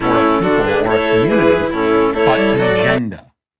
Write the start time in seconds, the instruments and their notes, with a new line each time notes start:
0.00 bassoon A3, cello C#4, violin E4, clarinet A4
0.42 bassoon D3, cello D4, violin F#4
0.64 violin G#4, clarinet B4
0.84 bassoon A3, cello E4, violin A4, clarinet C#5
1.28 bassoon E3, violin G#4, clarinet B4
1.69 bassoon A2, cello C#4, violin E4, clarinet A4
2.12 bassoon A3, cello E4, violin A4, clarinet C#5
2.36 bassoon G3
2.57 bassoon F#3, cello F#4, clarinet D5
2.79 cello A3